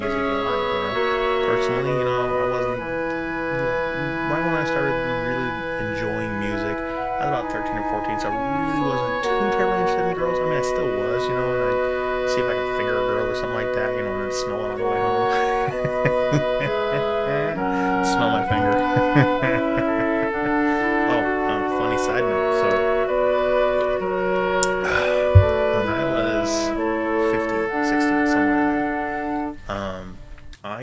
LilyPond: <<
  \new Staff \with { instrumentName = "flute" } { \time 4/4 \tempo 4 = 65 e''2 dis''4 gis''4~ | gis''2.~ gis''8 fis''8 | gis''2 fis''4 dis''4~ | dis''1 |
fis''4 dis''4 e''4 fis''4~ | fis''4 e''4 fis''2 | e''4 d''4 cis''4 d''4 | e''4 cis''4 fis''2 | }
  \new Staff \with { instrumentName = "oboe" } { \time 4/4 cis''2 b'2~ | b'1~ | b'4 cis''2 b'4~ | b'1 |
cis''4 b'2 ais'4 | b'4. a'2 b'8 | cis''4 b'4 ais'4 b'4~ | b'4 a'2. | }
  \new Staff \with { instrumentName = "clarinet" } { \time 4/4 gis'4 fis'2 e'4~ | e'1~ | e'2 fis'2~ | fis'1~ |
fis'2 gis'4 cis'4 | d'4 e'4 d'8 e'8 fis'4~ | fis'1 | e'2 d'2 | }
  \new Staff \with { instrumentName = "bassoon" } { \time 4/4 cis'8 b8 ais4 b4 e4~ | e2. e'4 | dis'4 cis'8 b8 ais4 b4~ | b1 |
ais4 b4 gis4 fis4 | b4 cis'4 d'2 | ais4 b4 fis4 b8 a8 | gis4 a4 d'2 | }
>>